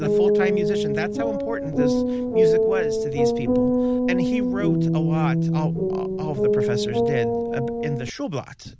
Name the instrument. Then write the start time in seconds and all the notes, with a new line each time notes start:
tuba
0.00 G#3
1.14 C#4
1.75 B3
2.31 A3
3.16 A#3
3.46 B3
4.59 E3
5.78 F#3
6.35 G#3
6.92 A#3